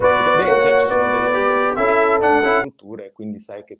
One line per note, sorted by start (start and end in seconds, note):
0.00 0.43 B3
0.00 1.33 F#4
0.00 0.43 B4
0.00 0.44 D5
0.44 0.89 A#3
0.44 0.88 C#5
0.44 0.88 F#5
0.88 1.77 B3
0.88 1.76 B4
0.88 1.75 D5
1.33 1.77 G4
1.75 2.21 C#4
1.75 2.21 E4
1.75 2.64 A4
1.75 2.19 E5
2.21 2.43 D4
2.21 2.42 D4
2.21 2.64 F#5
2.42 2.64 C#4
2.42 2.64 E4